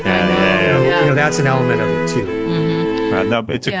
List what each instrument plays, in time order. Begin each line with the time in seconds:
0.00 cello D3, viola F4, violin B4 D5
0.58 violin A4 C5
1.11 cello E3, viola B3, violin G#4 B4
2.23 cello A2, viola C4, violin E4 A4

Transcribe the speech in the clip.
I Yeah, know. yeah, So Yeah. you know that's an element of it too. hmm Uh, no, it's a Yeah.